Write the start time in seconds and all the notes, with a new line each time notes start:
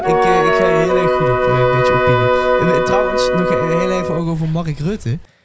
0.00 A#3 F#4 C#5 F#5
0.45 E5
0.86 B3 B4 D#5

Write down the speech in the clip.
Ik, eh, ik ga er heel erg goed op. eh, Een beetje opinie. Eh, we- trouwens, nog heel even over Mark Rutte.